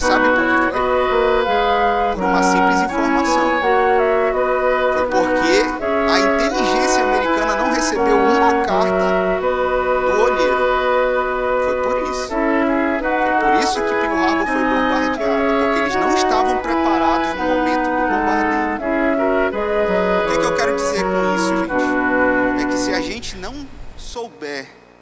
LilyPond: <<
  \new Staff \with { instrumentName = "flute" } { \time 4/4 \tempo 4 = 83 b'8 cis''8 dis''4 f''4 fis''4 | gis''4 fis''8 e''8 dis''4 b'4 | e''4 fis''4 gis''4 fis''4 | e''4 dis''2.~ |
dis''4 e''4 fis''4 gis''4~ | gis''4 e''4 fis''4 gis''4 | fis''2 e''4 dis''4 | cis''2 b'2 | }
  \new Staff \with { instrumentName = "oboe" } { \time 4/4 fis'4 b'2 ais'4 | cis''2 b'4 fis'4 | cis''4 b'2 cis''4 | ais'4 b'2.~ |
b'4 a'8 gis'8 fis'4 b'8 cis''8 | dis''4 cis''4. b'4.~ | b'4 a'4 gis'8 ais'8 b'4~ | b'4 ais'4 fis'2 | }
  \new Staff \with { instrumentName = "clarinet" } { \time 4/4 dis'8 e'8 fis'4 gis'4 cis'4 | e'4 fis'2 dis'4 | gis'4 fis'4 e'8 dis'8 cis'4 | fis'1~ |
fis'4 e'4 b'8 a'8 gis'8 e'8 | dis'4 gis'4 fis'4 e'4 | dis'2 e'8 fis'8 gis'4~ | gis'4 fis'8 e'8 d'2 | }
  \new Staff \with { instrumentName = "bassoon" } { \time 4/4 b,4 b8 ais8 gis4 fis4 | cis'8 b8 ais4 b2 | cis'4 dis'4 e'4 ais4 | fis4 b2.~ |
b4 cis'4 dis'4 e'4 | c'4 cis'4 dis'4 e'4 | b4 gis4 cis'4 gis8 fis8 | e8 cis8 fis4 b,2 | }
>>